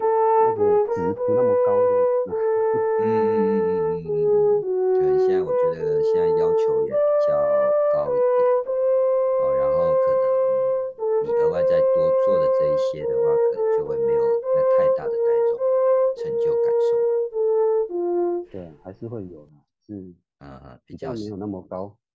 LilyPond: \new Staff \with { instrumentName = "horn" } { \time 4/4 \tempo 4 = 104 a'4 gis'8 ais'8 b'2 | a'2. gis'4 | fis'4. b'8 a'2 | d''2 b'4 c''4~ |
c''2. a'8 ais'8 | c''2~ c''8 ais'4 a'8 | ais'4 c''4 ais'4 c''4 | ais'2 a'4 f'4 | }